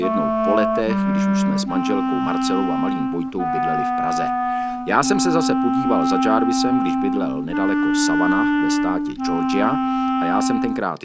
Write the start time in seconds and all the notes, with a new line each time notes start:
0.00 A3
0.84 G3
1.65 C4
3.35 B3
4.98 C4
7.48 D4
9.16 C4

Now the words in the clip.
jednou po letech, když už jsme s manželkou Marcelou a malým Bojtou bydleli v Praze. Já jsem se zase podíval za Jarvisem, když bydlel nedaleko Savannah ve státě Georgia a já jsem tenkrát